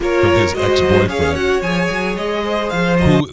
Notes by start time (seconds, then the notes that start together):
0.00 A#3 F4 A#4 C#5
0.52 G#3 F#4 C5 D#5
0.81 F#3
1.06 C#4 G#4 C#5 F5
1.34 F#4 F#5
1.61 F3 G#4 G#5
1.89 F#3
2.16 G#3 D#5
2.43 C5
2.69 F3 F5
2.97 F#4 D#5